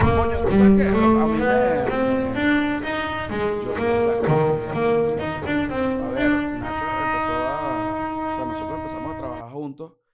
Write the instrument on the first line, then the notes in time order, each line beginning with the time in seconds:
double bass
0.00 A#3
0.50 G3
0.92 A3
1.39 B3
1.89 C4
2.35 D4
2.83 D#4
3.30 G#3
3.78 A#3
4.27 D#3
4.73 A#3
5.19 D#4
5.46 D4
5.69 C4
6.15 D4
6.62 D#4